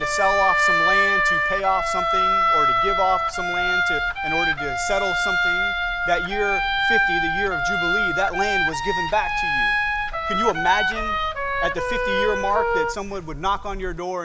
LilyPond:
\new Staff \with { instrumentName = "oboe" } { \time 4/4 \tempo 4 = 148 d''1 | e''1~ | e''16 f''2 g''4 f''8.~ | f''2.~ f''8 g''8~ |
g''2~ g''8 f''4.~ | f''8 g''4 ais''4 gis''4.~ | gis''4 e''4 fis''4 dis''4 | cis''4 b'2 ais'4 | }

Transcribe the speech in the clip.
to sell off some land to pay off something or to give off some land to, in order to settle something, that year 50, the year of Jubilee, that land was given back to you. Can you imagine At the 50 year mark, that someone would knock on your door